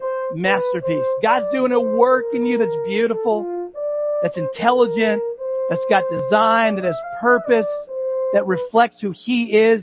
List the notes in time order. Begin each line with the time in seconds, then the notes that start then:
0.00 C5
0.44 B4
0.81 C5
1.25 D5
1.68 C5
2.08 A#4
3.11 A4
3.30 F4
3.74 D5
4.34 C5
4.55 A#4
5.37 C5
6.62 D5
6.83 E5
7.03 F5
7.26 E5
7.44 D5
7.87 C5
8.48 B4